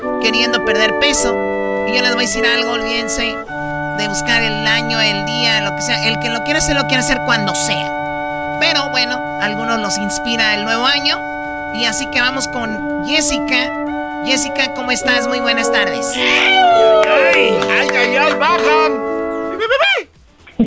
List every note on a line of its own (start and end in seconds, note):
0.00 0.59 B3
0.00 2.31 D4
0.00 1.15 F#4
0.00 1.14 D5
0.62 1.19 A3
1.14 2.33 G3
1.14 2.29 B4
1.14 3.45 E5
2.29 3.48 A3
2.29 3.46 C#4
2.29 14.98 A4
3.46 12.70 D3
3.46 15.01 D4
3.46 13.27 F#5
12.70 14.41 D4
13.28 13.86 E5
13.87 17.33 F#5
14.41 14.99 C#4
14.98 15.60 B3
14.98 16.14 C#4
14.98 16.14 C#5
15.60 16.13 A#3
16.13 16.71 B3
16.13 18.45 D4
16.13 17.31 F#4
16.74 17.31 A3
17.31 18.46 G3
17.31 18.46 B4
17.31 19.61 E5
18.46 19.61 A3
18.46 19.61 C#4
18.46 19.05 A4
19.05 19.61 E4